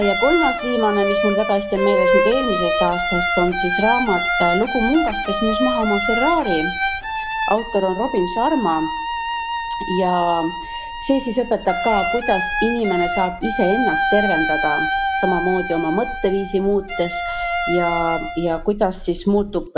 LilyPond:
\new Staff \with { instrumentName = "violin" } { \time 4/4 \tempo 4 = 103 f''4 d''2 c''4 | dis''4 f''4 g''4 f''4 | g''8 f''16 g''16 dis''4 f''4 g''4 | a''4 ais''2.~ |
ais''1 | f''4 gis''4 f''4 g''4~ | g''1~ | g''4 f''2. | }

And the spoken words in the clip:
ja kolmas viimane, mis mul väga hästi on meeles nagu eelmisest aastast, on siis raamat äh, Lugu mungast, kes müüs maha oma Ferrari. autor on Robin Sharma. ja see siis õpetab ka, kuidas inimene saab iseennast tervendada samamoodi oma mõtteviisi muutes ja, ja kuidas siis muutub